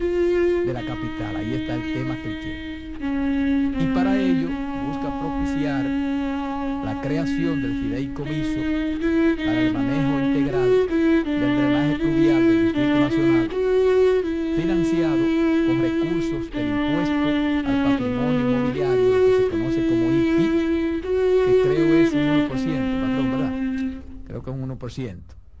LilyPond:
\new Staff \with { instrumentName = "viola" } { \time 4/4 \tempo 4 = 80 f'4 dis'2. | cis'4 c'4 cis'2~ | cis'2. dis'4 | e'8 dis'8 cis'4 fis'8 e'8 d'4 |
e'4 d'8 e'8 fis'4 e'4~ | e'2 d'4. cis'8 | b4 fis'4 e'2 | fis'4 e'8 d'8 c'2 | }